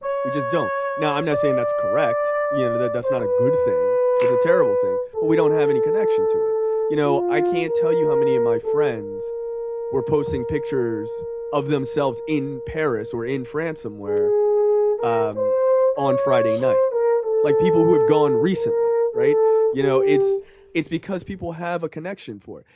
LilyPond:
\new Staff \with { instrumentName = "horn" } { \time 4/4 \tempo 4 = 94 cis''2 d''2~ | d''8. c''16 b'2. | a'2. f'4 | ais'4. a'8 ais'2~ |
ais'1~ | ais'2 gis'4. ais'8 | c''4 cis''4 c''8 ais'8 a'4~ | a'4 ais'4 a'4 g'4 | }